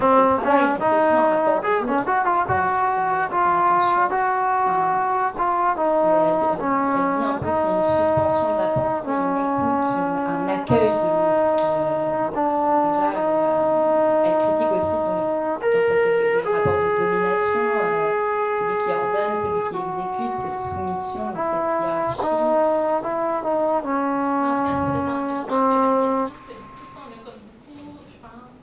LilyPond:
\new Staff \with { instrumentName = "trombone" } { \time 4/4 \tempo 4 = 73 c'8 cis'8 dis'4 gis'16 cis'16 fis'16 f'16 fis'4 | f'4 fis'4. f'8 dis'4 | cis'4 dis'2 cis'4~ | cis'4 dis'2 d'4 |
dis'2. ais'4 | gis'1 | fis'2 e'4 dis'4 | e'8 dis'8 cis'2 c'4 | }